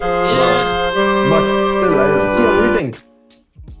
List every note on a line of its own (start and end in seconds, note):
0.00 0.94 F3
0.00 0.92 G#4
0.00 1.88 C5
0.00 0.92 F5
0.92 1.86 G3
0.92 2.32 G4
0.92 2.80 D5
1.86 2.80 G2
1.86 2.80 B4
2.32 2.79 F4